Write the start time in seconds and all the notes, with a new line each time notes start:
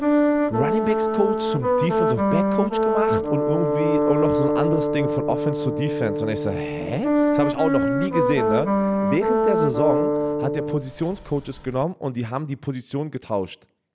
0.00 D4
0.52 A3
1.61 B3
1.87 A3
2.16 G3
2.69 A3
3.21 D3
7.02 D4
7.55 C#4
8.10 B3
8.34 A3
8.65 G3
9.19 A3
9.71 D3